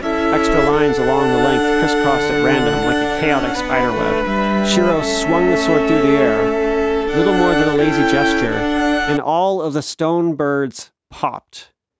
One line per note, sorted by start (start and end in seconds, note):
0.00 0.71 C#4
0.00 0.73 E4
0.00 3.53 A4
0.00 0.72 E5
0.72 2.13 D4
0.72 4.97 D4
0.72 4.25 F#5
2.13 2.82 D3
2.82 3.18 D4
3.20 3.55 C#4
3.53 3.89 B3
3.53 4.95 B4
3.89 4.24 A3
4.26 4.96 G3
4.26 7.07 E5
4.96 7.06 A3
4.96 7.07 C#4
4.96 9.17 A4
7.06 7.77 D4
7.06 7.77 F#5
7.77 8.49 C#4
7.77 8.48 E4
7.77 8.48 G5
8.48 9.17 D4
8.48 9.17 F#5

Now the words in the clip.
Extra lines along the length crisscrossed at random like a chaotic spider web. Shiro swung the sword through the air, little more than a lazy gesture, and all of the stone birds popped.